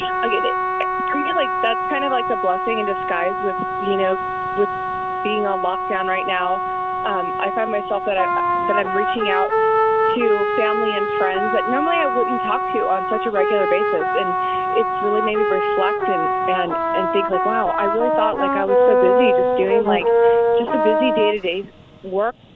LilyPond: \new Staff \with { instrumentName = "trombone" } { \time 4/4 \tempo 4 = 90 fis'1~ | fis'1~ | fis'1~ | fis'16 f'4 fis'8 gis'8 a'4 gis'8.~ |
gis'4 fis'2. | gis'4 fis'2 gis'4 | fis'4 e'4 fis'8 e'8 dis'8 cis'8 | b4. ais16 gis16 ais4 dis'4 | }